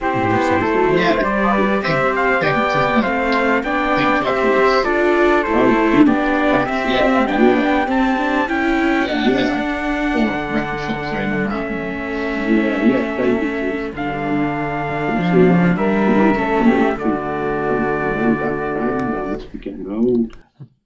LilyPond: <<
  \new Staff \with { instrumentName = "trumpet" } { \time 4/4 \tempo 4 = 99 c''2 d''4 e''8 f''8 | g''4 f''4 g''4 e''4 | d''4 c''4 d''4 e''4 | g''4 a''4 g''4 fis''4~ |
fis''2. e''4~ | e''2. f''4~ | f''2 e''2 | d''1 | }
  \new Staff \with { instrumentName = "flute" } { \time 4/4 g'4 a'8 c''4 b'8 c''4 | d''4 c''4 d''4 c''4 | a'2 g'2~ | g'2 a'2~ |
a'1~ | a'1~ | a'2 ais'4 a'8 g'8 | fis'1 | }
  \new Staff \with { instrumentName = "viola" } { \time 4/4 e'2 g'2~ | g'4 c'4 d'4 g'4 | f'4 e'4 d'4 c'4 | d'4 c'8 d'8 e'4 d'4~ |
d'2. cis'4~ | cis'2. d'4~ | d'2. cis'4 | a1 | }
  \new Staff \with { instrumentName = "cello" } { \time 4/4 c'8 b8 a4 g4 c'4 | b4 a4 b4 c'4 | d'4 a4 b4 c'4 | b4 c'4 cis'4 d'4~ |
d'4 d2 a4~ | a2. d4~ | d4 f4 g4 a4 | d1 | }
>>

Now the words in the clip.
I believe so. Is there a Yeah, label? Griff? Think, Think, isn't it? Think Records. Oh, Dink, that's it. Yeah. yeah, Yeah, Yeah. I four record shops are in on that, aren't they? yeah, yeah. David's is. Um, unfortunately, when I the ones that come out, I think I don't know that band. I must be getting old.